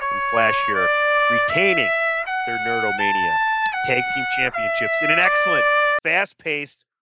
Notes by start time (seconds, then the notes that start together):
0.00 C#5
0.74 D5
1.49 E5
2.26 F#5
2.98 A5
3.73 F#5
4.53 E5
5.24 D5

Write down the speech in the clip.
and Flash here, retaining their Nerdomania tag team championships in an excellent, fast-paced,